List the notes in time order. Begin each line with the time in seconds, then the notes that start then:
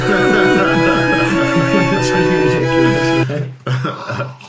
0.00 D#4 F#4 B4 F#5
0.64 E4 G#5
0.98 D#4
1.29 C#4 C#5 A5
1.96 D#4 F#4 B4
2.60 E4 G#5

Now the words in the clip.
it's pretty ridiculous, right?